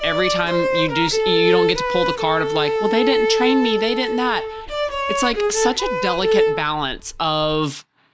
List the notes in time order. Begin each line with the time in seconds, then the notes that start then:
0.00 D5
0.46 C5
0.89 A#4
1.11 A4
1.75 B4
2.17 A4
4.69 D5
4.90 C#5
5.34 G#4
5.53 A4
5.78 B4
6.21 A4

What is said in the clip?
every time you do, you don't get to pull the card of like, well, they didn't train me, they didn't that. It's like such a delicate balance of